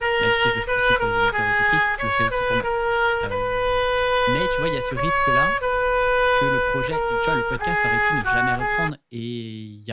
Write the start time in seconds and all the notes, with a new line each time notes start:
0.01 A#4
0.67 B4
0.99 A#4
1.32 G#4
1.98 C#5
2.30 B4
2.63 A#4
3.30 B4
4.95 C#5
5.61 B4
6.91 A#4
7.59 G#4
8.24 F#4
8.59 G#4